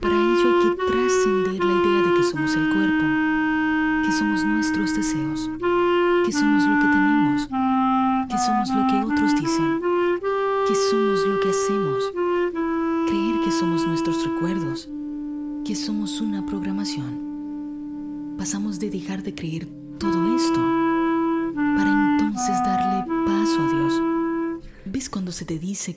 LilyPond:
\new Staff \with { instrumentName = "clarinet" } { \time 4/4 \tempo 4 = 78 f'4 fis'4 f'4 dis'4~ | dis'2.~ dis'16 f'8.~ | f'16 d'4. c'4 b8 c'8 d'16~ | d'16 e'8 f'8 g'2~ g'8 f'16~ |
f'16 e'2. d'8.~ | d'1~ | d'2 e'2 | d'4 b4 e'2 | }